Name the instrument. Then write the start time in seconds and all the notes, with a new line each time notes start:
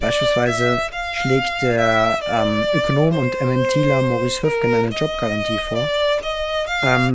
violin
0.01 D5
0.46 E5
0.92 F5
1.77 E5
2.21 D5
3.12 C5
4.43 A#4
4.91 D#5
5.75 D5
6.22 D#5
6.66 F5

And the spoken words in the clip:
Beispielsweise schlägt der ähm, Ökonom und MMTler Maurice Höfgen eine Jobgarantie vor, ähm,